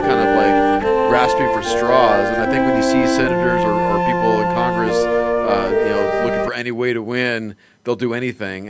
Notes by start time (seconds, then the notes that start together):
0.00 G3 D4 A#4 G5
0.80 A3 C4 C5 A5
1.24 F4
1.63 A#3 D5 G5
2.43 C4 E4 C5
3.25 F3 F4 A5
4.86 A#3 A#4 D5
5.66 A3 G4 D#5
6.08 G3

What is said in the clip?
kind of like grasping for straws. And I think when you see senators or, or people in Congress, uh, you know, looking for any way to win, they'll do anything.